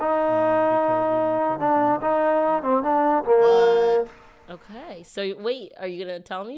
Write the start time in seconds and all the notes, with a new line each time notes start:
0.00 D#4
1.59 D4
2.01 D#4
2.62 C4
2.82 D4
3.24 A#3